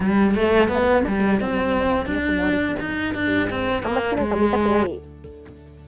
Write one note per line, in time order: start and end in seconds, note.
0.00 0.35 G3
0.35 0.68 A3
0.68 1.03 B3
1.07 1.40 G3
1.40 2.05 C4
2.05 2.75 D4
2.80 3.14 D#4
3.14 3.49 D4
3.49 3.82 C4
3.82 4.17 A#3
4.18 4.86 G#3